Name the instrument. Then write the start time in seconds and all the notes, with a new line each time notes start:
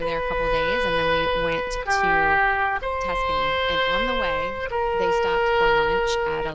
oboe
0.00 B4
1.85 G4
2.82 C5
4.70 A#4